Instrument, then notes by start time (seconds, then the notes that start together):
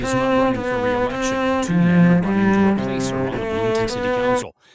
cello
0.02 C4
0.55 B3
1.11 C4
1.67 F3
2.24 G3
2.76 C3
3.36 A3
3.89 B3